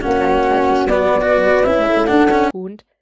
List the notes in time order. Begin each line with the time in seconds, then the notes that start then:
0.00 A#3 C#4 F#4 F#5
0.86 B3 D5
1.20 F#4 B4
1.63 C#4 E4 E5
1.85 A4
2.06 D4 F#5
2.30 C#4